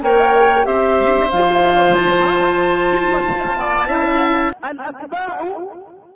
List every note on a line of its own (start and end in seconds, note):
0.00 0.65 A#3
0.00 0.63 A#4
0.00 0.66 C#5
0.00 0.65 G5
0.63 1.30 C4
0.63 1.28 G4
0.63 3.56 C5
0.63 1.30 E5
1.30 3.24 F3
1.30 3.87 F4
1.30 1.94 F5
1.94 4.52 A5
3.24 3.88 F4
3.59 3.87 D5
3.87 4.52 C#4
3.87 4.51 E4
3.87 4.52 E5